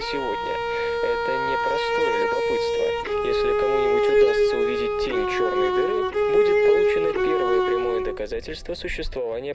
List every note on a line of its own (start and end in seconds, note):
0.00 3.05 A#4
3.06 5.09 G#4
5.10 6.12 F#4
6.12 7.14 G#4
7.16 8.17 F#4